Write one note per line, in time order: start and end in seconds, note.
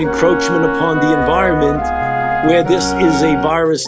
0.00 0.87 A#3
0.00 0.91 C#4
0.00 1.78 F#4
0.00 0.89 C#5
0.92 2.64 B3
0.92 1.74 B3
0.92 1.76 D#5
1.74 2.61 G#3
1.74 2.63 F5
1.80 2.64 G#4
2.63 3.50 F#3
2.63 3.50 C#4
2.63 3.50 A#4
2.63 3.50 F#5